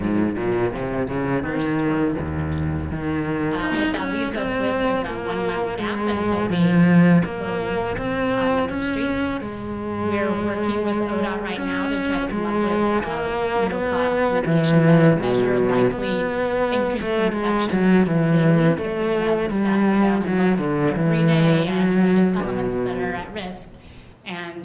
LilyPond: \new Staff \with { instrumentName = "cello" } { \time 4/4 \tempo 4 = 83 gis,8 ais,8 c8 cis8 dis4 dis,4 | dis4 dis'8 cis'8 c'4 ais4 | gis4 f4 ais4 c'4 | cis'4 gis2. |
cis'4 gis4 ais4 b4 | e4 b,4 b4. a8 | gis8 fis8 e4 a4 g4 | fis8 d8 e4 fis4 b,4 | }